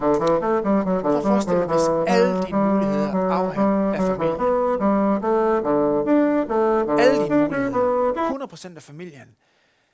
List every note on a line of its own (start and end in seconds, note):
0.00 0.19 D3
0.19 0.40 E3
0.41 0.61 A3
0.63 0.84 G3
0.84 1.02 F#3
1.02 1.22 D3
1.22 1.43 G3
1.46 1.66 F3
1.66 2.07 E3
2.07 2.48 F#3
2.50 3.11 G3
3.11 3.53 F#3
3.55 3.96 G3
3.97 4.17 F#3
4.17 4.37 E3
4.37 4.79 B3
4.79 5.20 G3
5.21 5.62 A3
5.63 6.04 D3
6.04 6.46 D4
6.48 6.86 A3
6.86 7.27 D3
7.28 7.49 D4
7.50 7.71 C#4
7.71 8.13 B3
8.15 8.33 E4